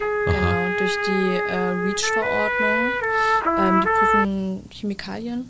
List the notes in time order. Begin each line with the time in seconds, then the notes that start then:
0.00 G#4
2.02 A4
2.21 B4
3.01 A4
3.45 E4
3.85 A4